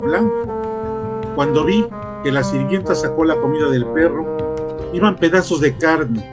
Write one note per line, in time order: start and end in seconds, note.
0.00 0.46 A#3
0.46 1.39 A3
1.41 1.87 A#3
1.90 2.37 G#3
2.38 2.82 G3
2.82 3.27 D#3
3.27 3.74 A#3
3.78 4.21 A#2
4.21 5.14 D#3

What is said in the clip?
blanco. Cuando vi que la sirvienta sacó la comida del perro, iban pedazos de carne,